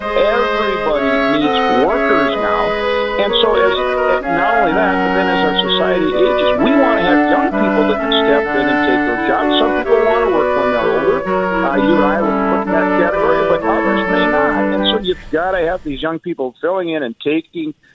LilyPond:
<<
  \new Staff \with { instrumentName = "flute" } { \time 4/4 \tempo 4 = 128 dis''2 e''4 fis''4 | e''4 dis''4 b'4 cis''4 | dis''4 f''4 fis''2 | cis''4 d''4 e''4 fis''4 |
e''2 fis''2~ | fis''4 e''4 d''4 cis''4~ | cis''4 b'4 a'4 d''4~ | d''4 cis''4 d''4 b'4 | }
  \new Staff \with { instrumentName = "oboe" } { \time 4/4 c''2 cis''4 dis''4 | cis''4 b'2~ b'8 ais'8 | b'8 ais'8 gis'4 ais'2~ | ais'4 b'4 a'2 |
b'4 a'2.~ | a'8 b'8 cis''4 b'2 | ais'4 b'4 e'4 a'4 | b'4 a'2~ a'8 g'8 | }
  \new Staff \with { instrumentName = "clarinet" } { \time 4/4 gis'2. a'4 | gis'2.~ gis'8 fis'8~ | fis'4 cis'2. | fis'2 e'4 d'8 cis'8 |
d'4 cis'4 d'4. e'8 | fis'4 g'8 fis'4. g'4 | fis'8 e'8 d'4 cis'4 d'4 | g'4 e'4 d'2 | }
  \new Staff \with { instrumentName = "bassoon" } { \time 4/4 gis2 cis'4 c'4 | cis'4 gis2 ais4 | b4 cis'4 fis2~ | fis4 b4 cis'4 d'4 |
g4 a4 d2 | d'4 ais4 b4 e4 | fis4 g2 fis4 | e4 a8 g8 fis8 d8 g4 | }
>>